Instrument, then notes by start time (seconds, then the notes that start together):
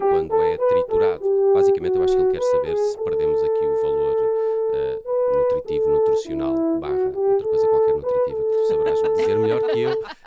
horn
0.00 G4
0.29 A4
0.58 B4
0.88 A4
1.20 G4
1.79 F#4
2.37 B4
2.65 G#4
2.97 A4
5.04 B4
5.65 A4
6.25 E4
6.83 F#4
7.13 G4
7.41 A4
8.02 B4
8.29 A4